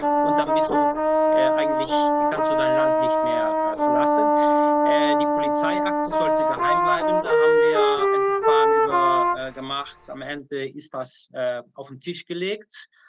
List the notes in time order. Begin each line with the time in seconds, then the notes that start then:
0.00 D4
0.46 D#4
0.71 D4
0.95 D#4
1.88 D4
2.37 D#4
3.76 D4
6.10 D#4
6.58 F4
7.00 D#4
7.28 A#4
7.74 G#4
7.97 G4
8.42 A4
8.91 F4